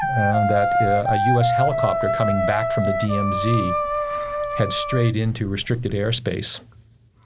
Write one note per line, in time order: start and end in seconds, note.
0.00 0.32 G5
0.32 1.01 F5
1.04 1.39 G5
1.39 1.69 F5
1.69 3.07 E5
3.07 5.14 D5